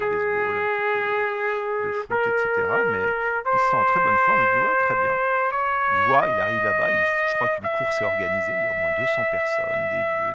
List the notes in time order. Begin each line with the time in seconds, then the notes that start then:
0.00 G#4
2.10 A#4
3.45 C5
5.51 C#5
6.20 D#5
7.63 E5